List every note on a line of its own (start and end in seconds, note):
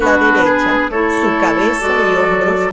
0.00 0.89 B3
0.00 0.91 D4
0.00 0.45 F#4
0.00 0.90 B4
0.45 0.90 G#4
0.89 1.80 A3
0.89 1.79 E4
0.89 2.71 A4
0.89 1.80 C#5
1.79 2.28 G#3
1.79 2.70 F#4
1.79 2.71 D5
2.29 2.71 F#3